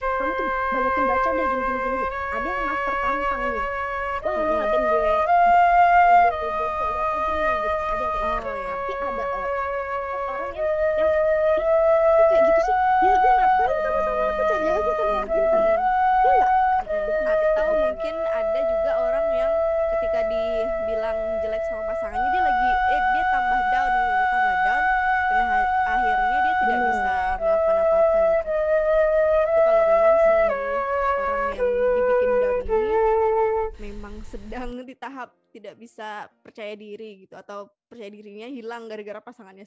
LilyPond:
\new Staff \with { instrumentName = "flute" } { \time 4/4 \tempo 4 = 57 c''2 cis''2 | dis''4 f''4 dis''2 | cis''2 dis''4 e''4 | fis''4 dis''4. e''8 fis''4 |
dis''4 e''2.~ | e''4 fis''2.~ | fis''2 e''4 dis''4 | e''4 cis''4 b'4 a'4 | }